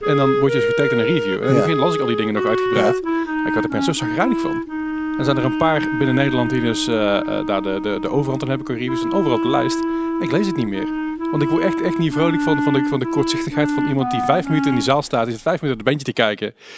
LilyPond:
\new Staff \with { instrumentName = "clarinet" } { \time 4/4 \tempo 4 = 129 gis'4 ais'2 gis'4~ | gis'4 fis'4. e'8 dis'4 | cis'8 dis'8 e'4 dis'2~ | dis'1~ |
dis'2. e'4~ | e'2. dis'4 | e'2 d'2 | e'4 d'4 b4 cis'4 | }